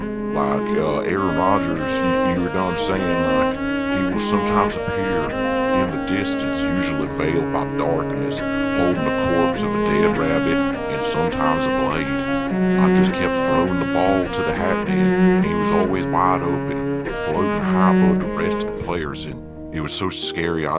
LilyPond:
\new Staff \with { instrumentName = "cello" } { \time 4/4 \tempo 4 = 102 gis2 cis'4 c'4 | ais4 c'4 cis'4 gis4 | ais4 c'4 cis'2 | cis2~ cis16 cis'4 c'8.~ |
c'16 gis4 cis'4 ais4 c'8.~ | c'16 cis'4 fis4 c'4 cis'8.~ | cis'16 ais8 gis8 fis4 gis8. cis4~ | cis4 ais8 gis8 fis4 gis4 | }